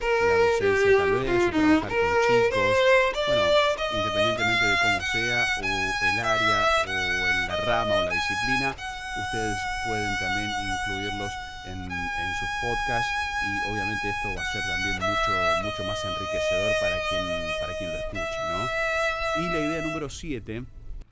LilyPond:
\new Staff \with { instrumentName = "violin" } { \time 4/4 \tempo 4 = 96 ais'4 g'4 f'8 dis'8 ais'4 | c''4 d''4 dis''4 f''4 | fis''4 gis''4 e''4 fis''4 | dis''4 gis''4 fis''2~ |
fis''2. gis''4~ | gis''2. fis''4 | e''4 dis''2.~ | dis''4 e''2. | }